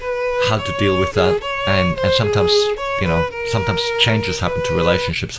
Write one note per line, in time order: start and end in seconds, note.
0.00 0.55 B4
0.58 1.13 C#5
1.14 1.41 G#4
1.41 1.95 C#5
1.95 2.21 C5
2.21 2.76 G#4
2.76 3.04 C#5
3.04 3.30 B4
3.30 4.40 A#4
4.44 5.10 B4